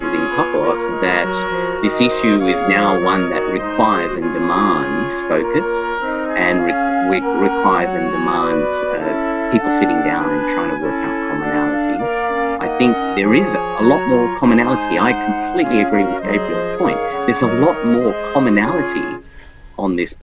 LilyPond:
<<
  \new Staff \with { instrumentName = "flute" } { \time 4/4 \tempo 4 = 100 cis''2. dis''4 | f''4 dis''2 cis''4~ | cis''2 dis''4 f''4 | fis''4. gis''8 d''4 e''4 |
fis''4 gis''2 fis''8 f''8~ | f''4 fis''4 gis''4 ais''4 | gis''4 fis''4 f''4 dis''4 | f''8 fis''8 dis''2 cis''4 | }
  \new Staff \with { instrumentName = "oboe" } { \time 4/4 gis'4 ais'2~ ais'8 c''8 | cis''2 c''4 gis'4~ | gis'4 ais'4. gis'4. | ais'4 cis''4 b'4 a'4~ |
a'4 b'4 a'2 | d''4 dis''4 cis''2 | c''2 gis'8 ais'8 c''4 | cis''2 c''4 gis'4 | }
  \new Staff \with { instrumentName = "clarinet" } { \time 4/4 f'2 fis'2 | gis'4 ais'8 fis'8 dis'8 gis'16 fis'16 f'4~ | f'2 dis'4 cis'4~ | cis'4 fis'2 e'4 |
d'2 e'4 d'4 | ais'8 cis'8 ais8 cis'8 gis'4 fis'8 f'8 | dis'2 f'8 fis'8 gis'4~ | gis'4 ais'4 gis'8. fis'16 f'4 | }
  \new Staff \with { instrumentName = "bassoon" } { \time 4/4 cis'8 b8 ais8 gis8 fis8 f8 dis4 | cis8 f8 fis8 dis8 gis4 cis4~ | cis4 ais4 c'4 cis'4 | ais4 fis4 b4 cis'4 |
d'4 b4 cis'4 d'4 | ais4 dis4 f4 fis4 | gis2 cis'4 fis8 f8 | dis8 cis8 fis8 dis8 gis4 cis4 | }
>>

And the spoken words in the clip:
within COPUOS that this issue is now one that requires and demands focus and re- requires and demands uh, people sitting down and trying to work out commonality. I think there is a lot more commonality. I completely agree with Gabriel's point. There's a lot more commonality on this